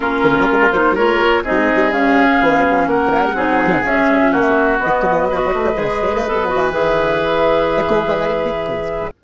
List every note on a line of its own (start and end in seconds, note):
0.00 1.43 A#3
0.00 0.71 C#4
0.00 0.95 F4
0.00 0.71 A#4
0.71 0.97 D#4
0.71 0.95 C5
0.95 1.45 F4
0.95 1.43 A#4
0.95 1.44 C#5
1.43 1.91 C4
1.43 1.91 D#4
1.43 2.87 G#4
1.43 1.92 D#5
1.91 3.35 C#4
1.91 2.40 C#4
1.91 2.88 F5
2.41 2.86 B3
2.86 3.33 A#3
2.86 3.35 A#4
2.86 3.83 F#5
3.33 3.81 C4
3.33 3.83 D#4
3.33 4.31 G#4
3.84 4.32 C#4
3.84 4.80 C#4
3.84 4.32 E5
4.31 4.78 A#3
4.31 5.27 F#4
4.31 4.41 F#5
4.41 4.77 E5
4.78 5.50 B3
4.78 5.28 B3
4.78 6.72 D#5
5.29 5.74 F#4
5.29 9.11 B4
5.53 5.75 A3
5.74 6.23 G#3
5.74 6.22 G#4
6.26 6.71 B3
6.26 6.48 A4
6.48 6.72 F#4
6.71 9.11 E3
6.71 9.11 G#4
6.71 9.11 E5